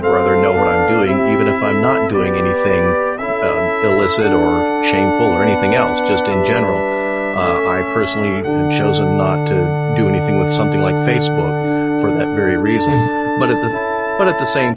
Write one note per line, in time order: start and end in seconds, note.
0.00 0.53 A3
0.00 0.53 C4
0.00 1.05 A4
0.00 1.05 F5
0.55 1.06 B3
0.55 1.06 D4
1.05 2.11 C4
1.05 2.11 E4
1.05 1.58 G4
1.05 2.11 E5
1.61 2.12 A4
2.12 3.19 B3
2.12 3.18 G4
2.12 3.17 B4
2.12 3.17 D5
3.17 4.21 C#4
3.17 4.21 E4
3.17 5.26 A4
3.17 4.20 E5
4.20 7.37 D4
4.20 5.26 D4
4.20 6.30 F#5
5.26 6.31 B3
5.26 7.37 B4
6.30 7.39 G3
6.30 8.41 E5
7.39 8.44 A3
7.39 8.43 C#4
7.39 14.74 A4
8.43 11.60 D3
8.43 13.69 D4
8.43 12.64 F#5
11.60 13.69 D4
12.65 14.74 A5
13.69 14.74 C#4
13.69 14.74 E4